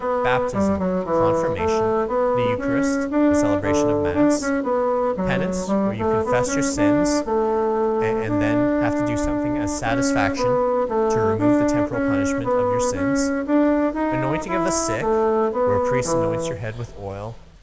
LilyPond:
\new Staff \with { instrumentName = "bassoon" } { \time 4/4 \tempo 4 = 116 b4 g8 fis8 e4 a4 | b4 cis'4 d'4 d4 | d'8 cis'8 b4 fis4 g8 a8 | b8 cis'8 d'4 a2 |
d'2. cis'4 | b4 a4 d'4 cis'4 | b4 cis'4 d'4 dis'4 | e'4 a4 b4 e4 | }